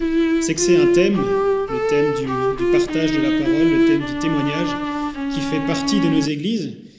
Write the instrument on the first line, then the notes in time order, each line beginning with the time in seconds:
viola
0.00 E4
0.57 F4
1.14 G4
1.68 A4
2.27 G4
2.58 F4
2.88 D#4
3.44 E4
3.99 D4
5.14 C#4